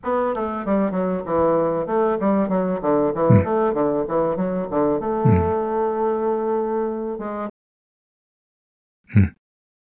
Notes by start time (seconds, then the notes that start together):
0.03 B3
0.34 A3
0.65 G3
0.91 F#3
1.25 E3
1.86 A3
2.20 G3
2.48 F#3
2.81 D3
3.14 E3
3.43 A3
3.73 D3
4.08 E3
4.36 F#3
4.70 D3
4.99 A3
7.18 G#3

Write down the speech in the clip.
うん。うん。うん。